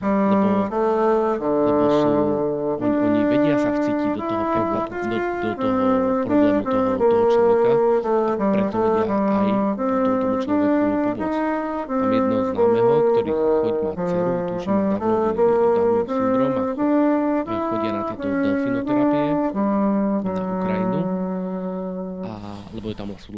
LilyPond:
\new Staff \with { instrumentName = "bassoon" } { \time 4/4 \tempo 4 = 86 g4 a4 d2 | d'2 e'4 f'4 | c'4 d'8 c'8 ais4. a8 | g8 a8 g4 c'4 d'4 |
dis'4 c'4 ais4 dis4 | f4 g8 a8 ais4 c'4 | d'4 e'4 cis'4 d'4 | g4 fis2. | }